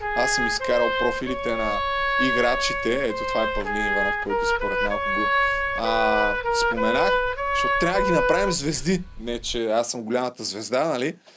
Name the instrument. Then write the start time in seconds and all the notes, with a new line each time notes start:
oboe
0.00 G#4
0.60 C5
1.25 C#5
3.08 C5
3.64 G#4
4.28 A#4
4.59 B4
4.89 C#5
5.83 B4
6.43 A#4
6.76 B4
7.36 C#5
7.93 B4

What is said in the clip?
Аз съм изкарал профилите на играчите. Ето това е Павлин Иванов, който според малко го а, споменах. Защото трябва да ги направим звезди. Не, че аз съм голямата звезда, нали?